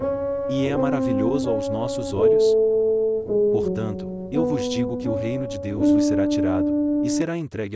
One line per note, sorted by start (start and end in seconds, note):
0.00 0.69 C#4
0.74 1.43 C4
1.43 2.15 C#4
2.17 3.25 A3
3.28 3.63 G#3
3.63 4.33 F#3
4.33 5.04 B3
5.04 5.76 C#4
5.79 7.22 D4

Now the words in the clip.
E é maravilhoso aos nossos olhos? Portanto, eu vos digo que o reino de Deus vos será tirado, e será entregue